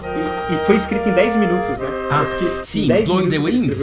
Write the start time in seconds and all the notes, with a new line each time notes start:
0.00 F3 A#4 D#5 G5
0.46 D#3
0.89 A#3 D5 F5
1.34 G#4
1.76 C4 G4 C5 D#5